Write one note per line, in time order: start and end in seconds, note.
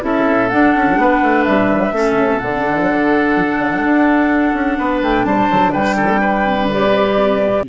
0.00 0.50 C#4
0.00 0.48 E4
0.00 1.00 A4
0.00 0.49 E5
0.49 0.75 D4
0.49 1.93 D4
0.49 1.43 F#5
0.75 0.97 C#4
0.97 1.21 B3
0.97 1.94 B4
1.22 1.46 A3
1.43 1.91 G3
1.43 2.39 E5
1.91 2.39 A3
1.91 2.41 C#4
1.91 4.78 A4
2.39 3.83 D3
2.39 6.71 D4
2.39 5.00 F#5
3.83 4.53 D4
4.53 4.77 C#4
4.78 5.02 B3
4.78 5.25 B4
5.02 5.24 A3
5.02 5.24 G5
5.24 5.48 G3
5.24 5.72 C5
5.24 5.72 A5
5.49 5.73 F#3
5.72 7.63 G3
5.72 5.95 B4
5.72 6.68 G5
5.96 6.20 A4
6.20 7.63 B4
6.70 7.63 G4
6.70 7.63 D5